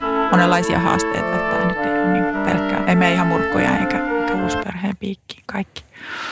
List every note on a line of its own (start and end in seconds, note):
0.00 1.16 A3
0.00 0.28 C#4
0.00 0.56 E4
0.00 0.28 A4
0.28 0.57 D4
0.28 0.57 B4
0.57 1.15 E4
0.57 2.33 A4
0.57 1.15 C#5
1.15 1.45 F3
1.15 1.74 A3
1.15 1.73 D5
1.45 1.73 E3
1.73 2.32 D3
1.73 2.91 D4
1.73 2.31 F5
2.31 2.90 G3
2.31 2.87 A#4
2.31 3.48 E5
2.87 3.49 A3
2.87 3.49 C#4
2.87 4.04 A4
3.48 3.78 D4
3.48 4.64 D4
3.48 4.64 F5
3.80 4.08 C4
4.06 4.36 A#3
4.06 4.35 A#4
4.36 4.64 A3
4.36 4.64 C5